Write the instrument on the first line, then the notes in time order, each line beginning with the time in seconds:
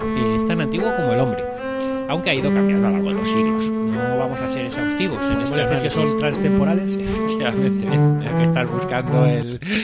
double bass
0.00 A3
0.80 B3
1.57 C4
2.39 G3
3.15 A3
3.94 B3
4.32 C4
4.73 D4
5.15 C#4
5.52 B3
5.93 A3
6.34 G3
7.12 A3
7.50 G3
7.88 D3
8.29 E3
8.69 F#3
9.08 D3